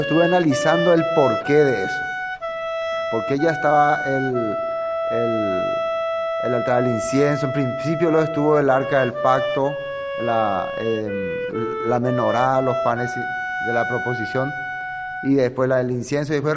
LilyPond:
\new Staff \with { instrumentName = "clarinet" } { \time 4/4 \tempo 4 = 125 cis''4 d''4 e''4 fis''4~ | fis''4 e''2 fis''4~ | fis''4 e''2.~ | e''1~ |
e''2 cis''4 d''4 | cis''2. b'4 | a'4 d''4 e''4 fis''4~ | fis''1 | }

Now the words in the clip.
estuve analizando el porqué de eso. Porque ya estaba el, el, el altar del incienso, en principio lo estuvo el arca del pacto, la, eh, la menorá, los panes de la proposición y después la del incienso y después